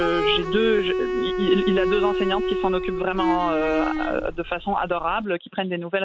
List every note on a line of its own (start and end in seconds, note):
0.00 0.42 G#4
0.43 3.17 F#4
3.17 3.38 E4
3.38 4.23 D#4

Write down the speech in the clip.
j'ai deux, il, a deux enseignantes qui s'en occupent vraiment de façon adorable, qui prennent des nouvelles